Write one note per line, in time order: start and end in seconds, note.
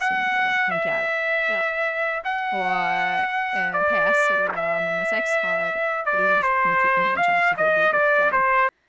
0.00 0.70 F#5
0.70 2.22 E5
2.24 3.72 F#5
3.72 4.48 D5
4.55 6.05 E5
6.05 6.42 D5
6.42 7.16 C5
7.16 7.54 F5
7.57 7.92 D#5
7.92 8.30 D5
8.32 8.69 C5